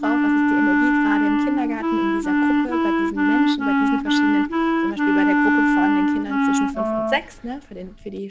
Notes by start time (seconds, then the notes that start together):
0.00 D4
1.79 E4
2.22 D4
2.67 E4
3.13 D4
3.57 C#4
4.03 D4
4.48 E4
4.96 D4
6.26 C#4
6.73 A3